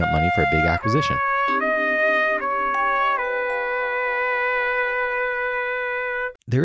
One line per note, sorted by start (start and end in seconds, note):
0.00 0.79 F5
0.82 1.60 C#5
1.60 2.39 D#5
2.40 3.17 C#5
3.17 6.33 B4